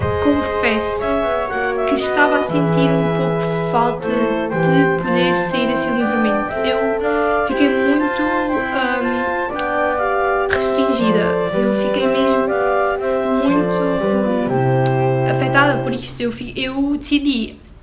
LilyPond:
<<
  \new Staff \with { instrumentName = "clarinet" } { \time 4/4 \tempo 4 = 120 dis''2 e''4 fis''8 e''8 | dis''4 e''2. | c''4 g''4 a''4 g''4~ | g''2 f''4 g''4 |
a''4 g''4 a''4 g''4 | f''4 e''4 d''2 | e''4 f''4 e''4 d''4~ | d''4 c''2. | }
  \new Staff \with { instrumentName = "flute" } { \time 4/4 c''2 cis''2 | b'1 | a'4 c''2. | d''4 e''4 d''4 c''4~ |
c''2. d''4~ | d''4 c''2 b'4 | c''4 d''4 c''2 | b'4 g'2. | }
  \new Staff \with { instrumentName = "horn" } { \time 4/4 gis'2. fis'4~ | fis'4 gis'2. | e'4 g'4 f'4 e'4 | d'4 a'2 g'4 |
f'4 c'4 f'4 d'4 | g'2 a'4 g'4~ | g'2. a'4 | g'8 f'8 e'2. | }
  \new Staff \with { instrumentName = "double bass" } { \time 4/4 gis2 cis'8 b8 ais4 | b4 e2. | a4 e4 f4 c'4 | b4 c'4 d'4 e'4 |
f'4 e'4 f'4 b4~ | b4 c'4 f4 g4 | c'4 b4 c'4 f4 | g4 c2. | }
>>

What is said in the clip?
confesso que estava a sentir um pouco falta de poder sair assim livremente. Eu fiquei muito hum, restringida. Eu fiquei mesmo muito hum, afetada por isto. Eu, eu decidi